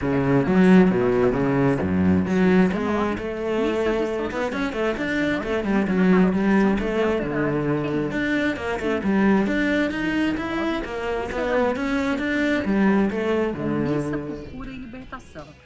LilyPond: \new Staff \with { instrumentName = "cello" } { \time 4/4 \tempo 4 = 133 cis4 fis4 b,4 cis4 | fis,4 fis4 gis4 a4~ | a4. b8 cis'8 a8 d'4 | a8 g8 fis4 g4 a4 |
d2 d'4 ais8 a8 | g4 d'4 dis'4 e'4 | ais4 b4 cis'4 d'4 | g4 a4 d2 | }